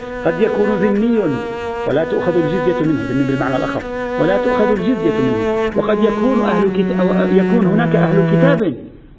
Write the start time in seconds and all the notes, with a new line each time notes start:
0.00 B3
0.97 A#3
1.90 B3
2.84 C#4
3.81 B3
4.77 A3
5.73 G#3
6.67 F#3
7.63 E3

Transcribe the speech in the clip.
قد يكون ذمي ولا تؤخذ الجزية منه ذمي بالمعنى الأخص ولا تؤخذ الجزية منه. وقد يكون أهل كتاب يكون هناك أهل كتاب